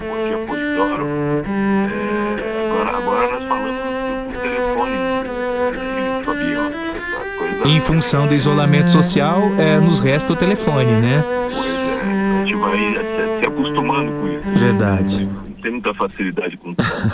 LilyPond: \new Staff \with { instrumentName = "cello" } { \time 4/4 \tempo 4 = 125 a4 d'4 d4 g4 | gis4 a4 b4 c'4~ | c'4 b4 c'4 b4 | c'4 d'4 e'8 f'8 g'4 |
c'8 b8 a8 g8 f4 g4~ | g4 c'8 b8 a4 b4 | c'4 g4 gis4 a4 | d2 g4 g,4 | }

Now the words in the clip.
Bom dia, Polidoro. É, agora, agora nós falamos por telefone, é, Fabinho. A coisa... Em função do isolamento social, é, nos resta o telefone, né? Pois é, a gente vai se, se acostumando com isso. Verdade. Não tem muita facilidade com